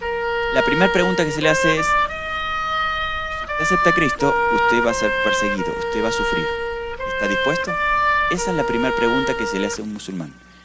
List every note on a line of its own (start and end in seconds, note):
0.01 1.40 A#4
1.41 1.75 C5
1.75 2.09 D5
2.09 3.47 D#5
3.47 4.17 D5
4.19 4.87 A#4
4.87 5.57 C5
5.57 6.97 A#4
6.98 7.66 C5
7.66 8.36 D5
8.37 9.76 A#4